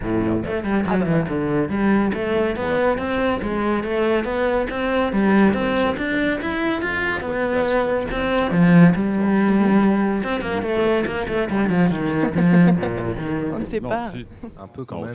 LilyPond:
\new Staff \with { instrumentName = "cello" } { \time 4/4 \tempo 4 = 141 a,4 a8 g8 fis8 e8 d4 | g4 a4 b4 c'4 | gis4 a4 b4 c'4 | g4 c'4 d'4 e'4 |
f'4 b2 c'4 | f4 g2. | c'8 ais8 a4 ais8 a8 g8 f8 | dis4 f4 ais,4 dis4 | }